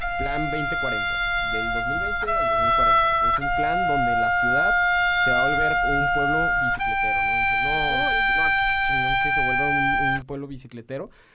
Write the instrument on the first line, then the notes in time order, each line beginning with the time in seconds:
oboe
0.00 F5
2.26 E5
3.40 F5
6.78 G5